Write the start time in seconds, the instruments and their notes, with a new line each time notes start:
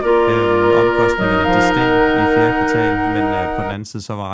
0.00 bassoon A#3, clarinet F4, oboe A#4, flute D5
1.17 bassoon F#3, clarinet D#4, flute D#5
1.44 bassoon F3, flute F5
1.74 bassoon D#3, flute F#5
3.16 bassoon D#4